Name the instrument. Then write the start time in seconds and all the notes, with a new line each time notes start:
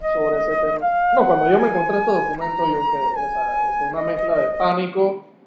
flute
0.00 D#5
0.80 F5
1.19 F#5
1.58 G#5
2.40 A#5
3.15 G#5
3.95 D#5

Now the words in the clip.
sobre ese tema. No, cuando yo me encontré este documento, yo que, o sea, fue una mezcla de pánico